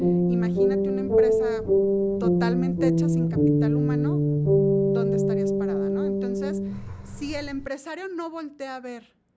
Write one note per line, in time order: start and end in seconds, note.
0.00 0.56 F3
0.56 1.10 G3
1.10 1.65 A3
1.67 2.22 G3
2.22 2.77 F3
2.77 3.32 E3
3.34 4.45 D3
4.45 6.67 G3